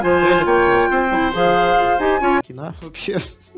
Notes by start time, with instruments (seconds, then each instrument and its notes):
0.00 bassoon F3, clarinet F4, oboe C5, flute G#5
0.45 bassoon A#3, oboe C#5, flute G5
0.90 bassoon C4, oboe C5
1.09 clarinet E4
1.32 bassoon F3, clarinet G#4, flute F5
1.75 bassoon F4
1.98 bassoon D#4, clarinet G4, flute G#5
2.20 bassoon C#4, clarinet F4, oboe C#5